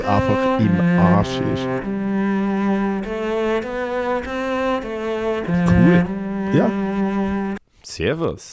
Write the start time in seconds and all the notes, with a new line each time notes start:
0.02 C4
0.62 F3
1.21 C3
1.82 G3
3.04 A3
3.63 B3
4.25 C4
4.82 A3
5.47 F3
6.05 G3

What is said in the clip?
einfach im Arsch ist. Cool. Ja, Servus.